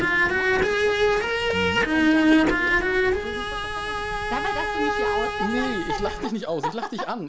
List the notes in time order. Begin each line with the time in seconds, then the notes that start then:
0.00 F4
0.29 F#4
0.62 G#4
1.21 A#4
1.84 D#4
2.50 F4
2.81 F#4
3.12 G#4